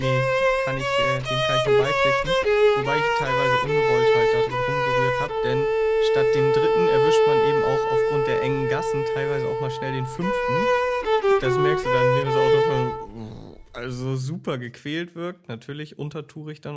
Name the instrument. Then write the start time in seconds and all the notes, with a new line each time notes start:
violin
0.01 C5
0.79 C#5
1.25 D#5
1.65 G#4
1.83 C#5
2.25 C5
2.44 G#4
2.84 A#4
3.25 B4
3.67 A4
4.50 B4
5.28 A4
10.21 B4
11.04 A4
11.22 G4
11.44 F#4
11.83 B4
12.24 A4